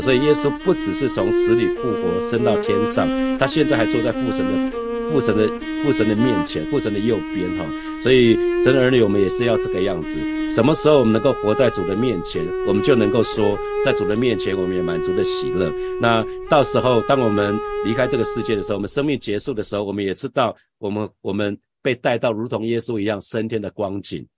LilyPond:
\new Staff \with { instrumentName = "viola" } { \time 4/4 \tempo 4 = 102 d'4 dis'4 f'4 ais4 | gis8 ais8 c'8. cis'16 dis'4 c'4 | ais4. dis'4 d'8 dis'4~ | dis'2 f'4 fis'4~ |
fis'4 dis'4 gis'2~ | gis'4 fis'4. gis'16 a'16 gis'4 | fis'1 | gis'1 | }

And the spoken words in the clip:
所以耶稣不只是从死里复活升到天上，他现在还坐在父神的父神的。父神的面前，父神的右边，哈，所以神儿女，我们也是要这个样子。什么时候我们能够活在主的面前，我们就能够说，在主的面前，我们也满足的喜乐。那到时候，当我们离开这个世界的时候，我们生命结束的时候，我们也知道，我们我们被带到如同耶稣一样升天的光景。